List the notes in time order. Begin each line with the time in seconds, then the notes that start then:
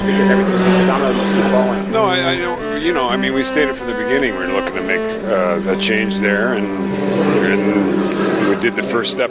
0.00 G3
0.46 F#3
0.94 G3
1.90 C3
2.38 B3
2.57 A3
2.83 B3
3.07 G3
3.30 C4
3.78 B3
4.27 C4
4.72 A3
5.22 G3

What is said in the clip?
because everything, the dominoes just keep falling. No, I, I know. You know, I mean, we stated from the beginning we're looking to make uh, a change there, and and we did the first step